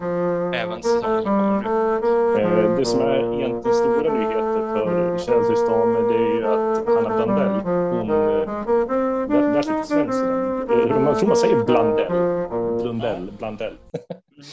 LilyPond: \new Staff \with { instrumentName = "bassoon" } { \time 4/4 \tempo 4 = 149 f2 ais8 a8 g4 | a4 ais4 f4 ais,4~ | ais,4 ais4 a2 | f4 ais2. |
a4 ais8 a8 g4 f4 | dis4 gis8 ais8 c'4 d'4 | dis'8 d'8 c'4. ais8 a4 | ais4 dis4 f4 ais,4 | }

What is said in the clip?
även säsongen som kommer nu. Eh, Det som är egentligen stora nyheter för Chelseas damer det är ju att Hanna Blandell, hon eh, lät, lät lite svenskt i den. Eh, Man tror man säger Blandell. Blundell, Blandell.